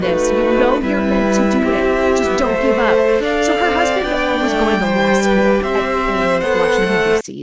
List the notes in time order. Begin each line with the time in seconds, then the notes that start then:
0.00 A3 D#4 F#4 B4
0.81 G3 E4 B4 E5
1.63 C4 G4
2.23 B3
2.42 A3 A4 C5
3.19 D4 D5 F5
3.60 C4
4.00 B3 D4 G5
4.41 A3
4.79 G3 G4 C5
5.22 B4
5.62 C4 C5 E5
6.40 B3 A4 F#5
6.84 A3